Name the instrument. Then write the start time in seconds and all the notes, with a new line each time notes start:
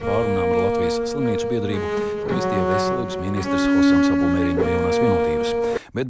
double bass
0.01 A#3
1.73 G#3
2.31 F#3
3.43 C#4
4.62 A#3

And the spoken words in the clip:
pārunām ar Latvijas slimnīcu biedrību pavēstīja veselības ministrs Hosams Abumērī no jaunās vienotības. Bet